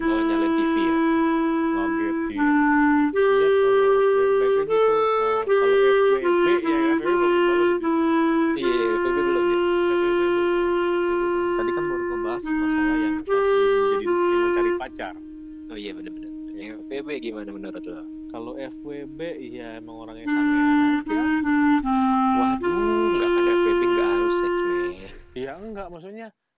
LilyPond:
\new Staff \with { instrumentName = "clarinet" } { \time 4/4 \tempo 4 = 77 e'2. d'4 | g'2 a'4 g'4 | f'8 e'8 f'4 e'4 f'4~ | f'1 |
dis'4 g'4 f'4 dis'4~ | dis'1~ | dis'2 d'4 dis'8 d'8 | c'4 f'2. | }